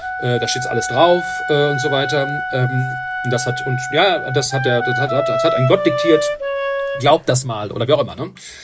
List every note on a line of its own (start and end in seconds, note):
0.00 4.47 F#5
4.49 4.79 G5
4.79 5.07 F#5
5.07 5.71 E5
5.73 6.37 D5
6.39 7.03 C#5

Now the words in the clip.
äh, da steht's alles drauf äh, und so weiter. Ähm, und das hat, und ja, das hat der, das hat, das hat ein Gott diktiert, glaubt das mal oder wie auch immer, ne?